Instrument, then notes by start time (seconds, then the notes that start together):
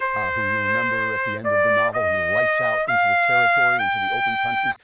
trumpet
0.00 C5
1.43 D5
1.93 D#5
2.87 F5
3.78 G5